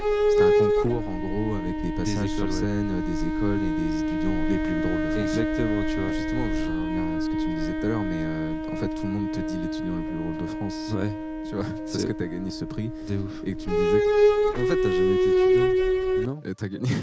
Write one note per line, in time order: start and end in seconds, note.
0.00 0.86 G#4
0.88 13.68 D#4
13.68 14.53 G#4
14.56 16.25 F#4